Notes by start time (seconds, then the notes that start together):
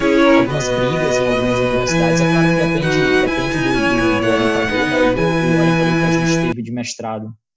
0.00 C#4 E4 G#4 C#5
0.22 A#4
0.45 B3 F#4 B4 D#5
1.41 B2
1.86 E3 E4 G#5
2.81 D#4 F#4 F#5
3.25 E4 G#5
3.53 D#4
3.74 C#4 C#5
3.99 B3
4.22 A3 F#5
4.67 B3 D#4 B4
5.15 E3 E4 G#5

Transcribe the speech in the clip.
algumas brigas em algumas universidades. É claro que depende, depende do, do, do orientador, né? O meu o orientador que a gente teve de mestrado,